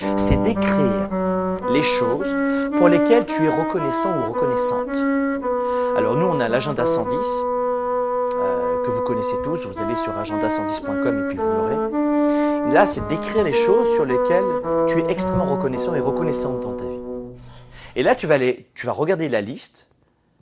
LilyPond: \new Staff \with { instrumentName = "bassoon" } { \time 4/4 \tempo 4 = 111 g,4 g4 fis4 b4 | cis'4 d'4 dis'4 e'4 | b4 cis'4 b2 | gis8 e8 b2.~ |
b2 e'4 dis'4 | cis'4 a4 d'2 | gis4 ais4 b4 e4 | fis4 b,2. | }